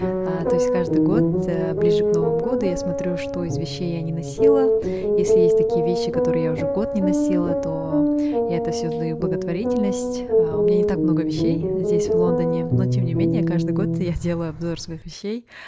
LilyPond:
\new Staff \with { instrumentName = "tuba" } { \time 4/4 \tempo 4 = 137 fis4 b4 dis8 e8 fis4 | gis4 ais8 b8 cis'2 | cis2 a4 fis8 gis8 | a4 ais4 b4 cis'4 |
d'4 cis'4 d'4 ais4~ | ais4 fis4 b4. a8 | gis4 dis4 e8 fis8 gis8 a8 | b4 b,4 e2 | }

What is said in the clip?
А, то есть каждый год, а, ближе к Новому году, я смотрю, что из вещей я не носила. Если есть такие вещи, которые я уже год не носила, то я это все сдаю в благотворительность. А, у меня не так много вещей здесь, в Лондоне, но тем не менее, каждый год я делаю обзор своих вещей